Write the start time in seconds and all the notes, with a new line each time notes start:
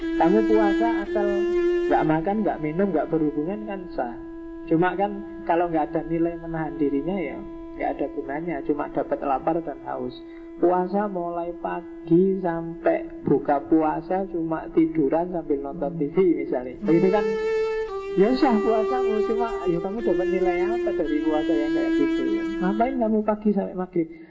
0.00 E4
1.06 F4
2.12 E4
16.85 A4
17.88 G4
19.99 F4
21.03 E4